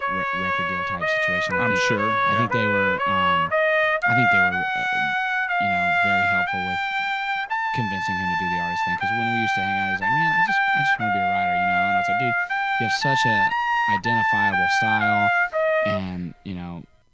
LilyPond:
\new Staff \with { instrumentName = "trumpet" } { \time 4/4 \tempo 4 = 120 cis''2 dis''4 b'4 | cis''4 b'4 cis''4 dis''4 | f''4 fis''2 f''4~ | f''4 g''2 a''4~ |
a''2 g''2 | a''4 g''4 f''2~ | f''4 g''4 a''4 ais''4 | a''4 g''4 f''4 dis''4 | }